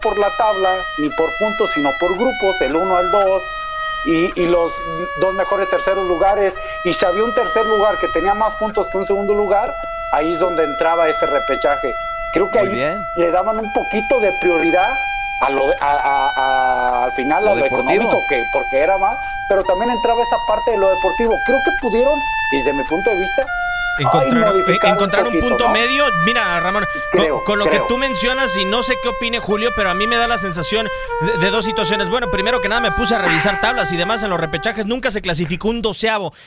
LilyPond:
\new Staff \with { instrumentName = "oboe" } { \time 4/4 \tempo 4 = 55 dis''4 e''4 fis''8 e''8 dis''4 | cis''2 dis''2 | e''1~ | e''8 g''2 fis''4 g''8~ |
g''2 ais''4 a''8 g''8 | a''4 g''8 f''8 e''4 d''4~ | d''4 c''2 d''4 | c''8 ais'8 a'8 b'8 g'2 | }